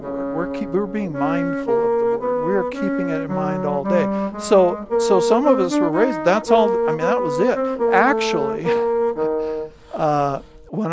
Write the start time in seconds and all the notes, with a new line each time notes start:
0.00 C#3
1.12 C#4
1.66 A#3
2.19 B3
2.72 C#4
3.28 F#3
3.83 G3
4.31 G#3
4.89 A#3
5.42 C4
5.69 D4
5.91 D#4
6.46 A#3
6.98 B3
7.54 C4
7.78 A#3
8.04 A3
8.63 A#3
9.14 D#3